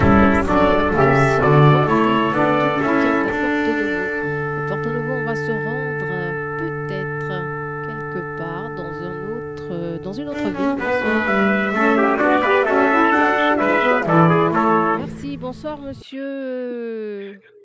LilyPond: <<
  \new Staff \with { instrumentName = "trumpet" } { \time 4/4 \tempo 4 = 128 a'4 d''4 e''4 d''4 | cis''4 d''4 e''4 fis''4~ | fis''1~ | fis''1~ |
fis''1~ | fis''1 | e''2 d''4 e''4 | fis''4 e''4 d''4 cis''4 | }
  \new Staff \with { instrumentName = "trumpet" } { \time 4/4 e'4 a'2.~ | a'1~ | a'1~ | a'1~ |
a'1~ | a'2. b'4~ | b'4 a'8 g'8 fis'8 b'8 a'4~ | a'4 b'4 a'8 gis'8 a'4 | }
  \new Staff \with { instrumentName = "saxophone" } { \time 4/4 cis'4 d'4 g'4 fis'4 | e'4 d'4 e'4 d'4~ | d'1~ | d'1~ |
d'1~ | d'1~ | d'4 cis'4 d'8 g'8 fis'8 e'8 | d'4. b8 e'2 | }
  \new Staff \with { instrumentName = "double bass" } { \time 4/4 g4 fis4 cis4 d4 | a4 b4 cis'4 d'4~ | d'4 d2.~ | d1~ |
d1~ | d2 d'8 cis'8 b8 a8 | g4 a4 b4 cis'4 | d'4 gis4 e4 a4 | }
>>